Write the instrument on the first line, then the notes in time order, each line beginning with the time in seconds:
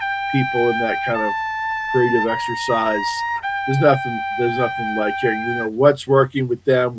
trumpet
0.00 G5
1.14 A5
2.27 A#5
3.42 G5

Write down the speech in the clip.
people in that kind of creative exercise there's nothing there's nothing like hearing you know what's working with them?